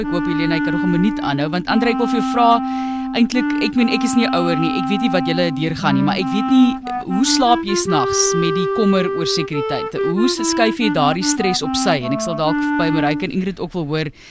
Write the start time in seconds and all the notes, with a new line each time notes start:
0.01 D4
1.66 C4
3.31 D4
3.72 C4
5.78 G3
6.18 C4
6.82 B3
7.06 C4
7.23 D4
7.44 E4
7.65 F4
7.84 G4
9.50 A4
9.94 G4
10.14 F4
10.34 E4
10.76 D4
10.95 C4
11.18 D4
11.36 B3
11.60 C4
11.99 A3
12.43 D4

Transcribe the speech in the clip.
Ek hoop Helena kan nog 'n minuut aanhou want Andre ek wil vir jou vra eintlik ek meen ek is nie ouer nie. Ek weet nie wat julle deurgaan nie, maar ek weet nie hoe slaap jy snags met die kommer oor sekuriteit. Hoe skuif jy daardie stres op sy en ek sal dalk by Marike en Ingrid ook wil hoor